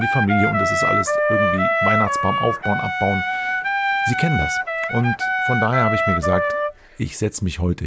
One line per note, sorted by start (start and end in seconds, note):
0.00 0.26 G5
0.28 0.53 F5
0.53 1.04 E5
1.06 1.58 D5
1.58 2.06 E5
2.06 2.57 C#5
2.62 3.64 F#5
3.64 4.12 G5
4.12 4.63 F#5
4.66 4.89 E5
4.89 5.01 F#5
5.03 5.16 G5
5.18 5.70 F#5
5.72 6.22 E5
6.22 6.74 D5